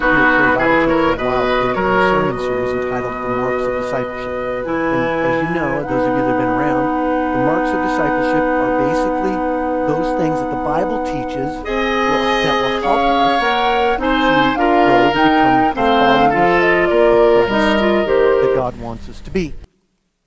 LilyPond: <<
  \new Staff \with { instrumentName = "flute" } { \time 4/4 \tempo 4 = 103 b'4. cis''8 dis''4 cis''4 | dis''1 | gis''2 fis''2~ | fis''1~ |
fis''1 | gis''2 f''4 fis''4 | gis''4 f''4 g''4 f''4~ | f''8 dis''8 d''4 dis''4 c''4 | }
  \new Staff \with { instrumentName = "oboe" } { \time 4/4 fis'4 gis'8 ais'8 b'4 ais'4 | b'1~ | b'1~ | b'1~ |
b'1 | dis''2 cis''2 | c''4 ais'2 c''4 | a'4 ais'2. | }
  \new Staff \with { instrumentName = "clarinet" } { \time 4/4 dis'4 e'4 fis'2~ | fis'1 | e'2 dis'2~ | dis'1~ |
dis'1 | gis'2. ais'4 | dis'4 f'4 dis'4 c'4 | f'2 dis'8 f'8 g'4 | }
  \new Staff \with { instrumentName = "bassoon" } { \time 4/4 b4 e4 b,4 fis4 | b,1 | e2 b2~ | b1~ |
b1 | c'2 cis'4 ais4 | c'4 d'4 dis'4 a4 | f4 ais4 g4 dis4 | }
>>